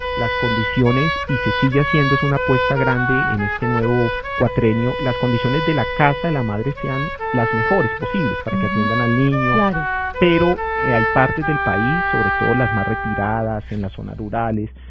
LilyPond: \new Staff \with { instrumentName = "oboe" } { \time 4/4 \tempo 4 = 142 b'2 cis''4 b'4 | cis''4. b'4 ais'8 fis'4 | gis'8 a'8 b'4 cis''8 b'4.~ | b'1 |
cis''4 a'2 b'4 | cis''2 d''4 fis'4 | b'4 a'2 g'4~ | g'1 | }